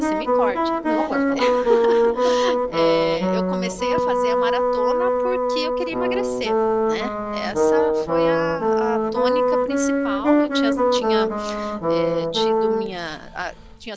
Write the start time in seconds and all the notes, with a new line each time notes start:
0.00 D#4
0.24 B3
0.54 E4
0.84 D#4
1.10 C#4
1.38 B3
1.63 A#3
2.14 B3
2.71 E3
3.19 F#3
3.78 B3
5.91 B2
6.43 A3
6.97 G#3
7.54 D#3
8.06 E3
8.59 A3
9.13 B3
9.67 C#4
10.24 D4
10.48 C#4
10.75 B3
11.00 A3
11.28 G#3
11.80 E3
12.33 A3